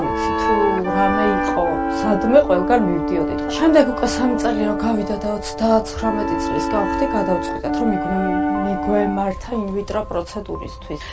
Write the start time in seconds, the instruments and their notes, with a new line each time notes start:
0.00 bassoon A3, clarinet E4, oboe C#5, flute A5
0.82 bassoon B3, clarinet D4, oboe D5, flute G5
1.57 bassoon C#4, clarinet E4, oboe A4
2.42 clarinet D4, bassoon D4, flute F#5
5.99 bassoon C#4, clarinet E4, flute A5
7.63 bassoon D4, clarinet D4, flute F#5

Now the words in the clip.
ვიცი თუ რამე იყო სადმე ყველგან მივდიოდით. შემდეგ უკვე 3 წელი რო გავიდა და 39 წლის გავხდი, გადავწყვიტეთ რომ მიგვე მიგვემართა ინვიტრო პროცედურისთვის.